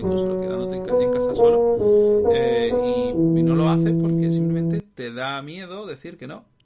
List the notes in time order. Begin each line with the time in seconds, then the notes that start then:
0.01 F#3
0.89 B3
1.38 A#3
1.78 G#3
2.24 A#3
2.69 B3
3.13 E3